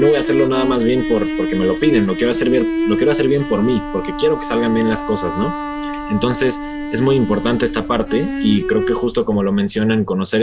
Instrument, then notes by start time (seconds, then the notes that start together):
viola
0.00 E4
0.11 D#4
0.24 E4
0.51 C#4
0.79 D#4
1.80 E4
2.09 D#4
2.32 E4
3.39 D4
8.06 C#4
8.57 F#4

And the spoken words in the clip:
no voy a hacerlo nada más bien por, porque me lo piden, lo quiero hacer bien, lo quiero hacer bien por mí, porque quiero que salgan bien las cosas, ¿no? Entonces, es muy importante esta parte y creo que justo como lo mencionan, conocer